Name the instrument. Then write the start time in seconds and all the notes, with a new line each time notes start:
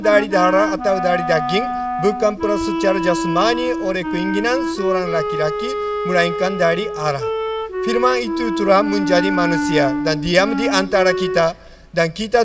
clarinet
0.00 D#4
0.11 C#4
0.29 D#4
0.77 B3
2.37 E4
3.99 D#4
4.48 E4
4.75 F#4
5.02 G#4
7.17 A4
7.69 F#4
8.22 E4
8.74 D4
10.35 C#4
10.88 F#4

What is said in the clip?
dari darah atau dari daging bukan pula secara jasmani oleh keinginan seorang laki-laki, melainkan dari Allah. Firman itu telah menjadi manusia dan diam di antara kita, dan kita